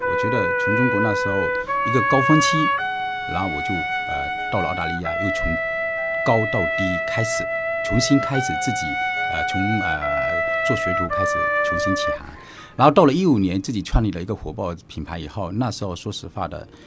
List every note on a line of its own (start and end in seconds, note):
0.00 1.66 B4
1.66 2.78 C#5
2.78 5.00 F#5
5.04 8.33 E5
8.33 9.99 F#5
10.00 11.09 E5
11.09 12.20 D5